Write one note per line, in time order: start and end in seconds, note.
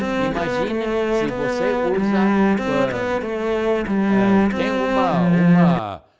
0.00 0.32 C4
0.37 0.67 B3
0.67 1.29 A3
1.29 1.93 B3
1.96 2.58 G3
2.58 2.90 C4
2.91 3.21 B3
3.21 3.85 A3
3.87 4.51 G3
4.51 5.11 C4
5.11 5.74 F3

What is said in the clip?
Imagine se você usa, uh, uh, tem uma, uma,